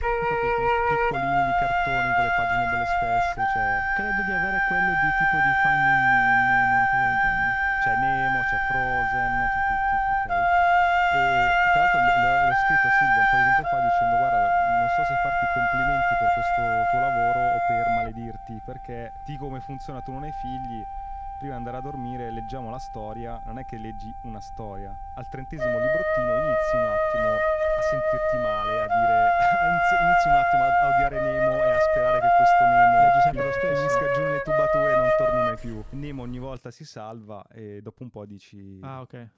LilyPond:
\new Staff \with { instrumentName = "flute" } { \time 4/4 \tempo 4 = 54 ais'4 f''2 g''4~ | g''1~ | g''4~ g''16 f''2 g''8.~ | g''16 f''2.~ f''8.~ |
f''16 g''2.~ g''8.~ | g''2. dis''4~ | dis''2 f''2 | dis''4 f''4 cis''4 dis''4 | }